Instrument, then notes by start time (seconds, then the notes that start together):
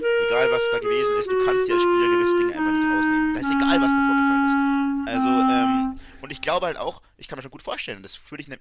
clarinet
0.00 A#4
0.81 G#4
1.24 F#4
1.67 F4
2.54 D#4
3.39 C#4
5.09 C4